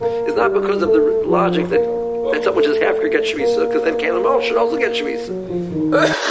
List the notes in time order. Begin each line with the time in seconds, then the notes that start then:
0.00 A#3
0.41 G3
0.84 A3
1.27 F3
1.71 A#3
2.53 A3
3.38 A#3
5.27 F#3
5.49 F3
5.70 D#3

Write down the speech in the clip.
is not because of the logic that, that someone just half could get Shvisa, because then Kalam should also get Shvisa.